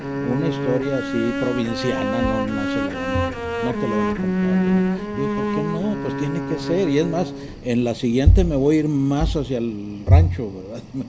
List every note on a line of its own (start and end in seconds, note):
0.00 0.81 C#3
0.81 1.65 C#4
1.66 2.48 C4
2.48 2.90 C#4
2.93 3.32 C4
3.32 3.73 A#3
3.73 4.15 G#3
4.17 4.97 F#3
4.97 5.80 G#3
5.80 7.47 C#3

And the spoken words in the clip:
una historia así provinciana no, no se la van a, no te la van a comprar, ¿verdad? Digo, ¿por qué no? Pues tiene que ser. Y es más, en la siguiente me voy a ir más hacia el rancho, ¿verdad?